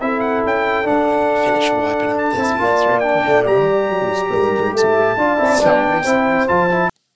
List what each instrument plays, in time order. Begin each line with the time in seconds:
0.00 tuba C4, trombone E4, horn A4, trumpet E5
0.20 trumpet F#5
0.44 tuba C#4, trumpet G5
0.83 tuba D4, trombone D4, trumpet F#5
2.17 trumpet A5
2.36 tuba C4, trombone E4
2.58 tuba A#3, trombone F4, horn D5
2.99 trombone D4, trumpet G5
3.25 tuba A3
3.44 tuba G3, trombone G4, trumpet A#5
3.89 tuba F#3
4.29 tuba G3, horn A#4
4.72 tuba A3, horn E5, trumpet A5
5.16 tuba D4, trombone F4, horn D5
5.37 tuba C4, trombone E4
5.60 tuba B3, trombone D4, trumpet G5
6.02 tuba C4, trombone E4, horn C5
6.47 tuba F3, trombone F4, trumpet A5
6.70 trombone E4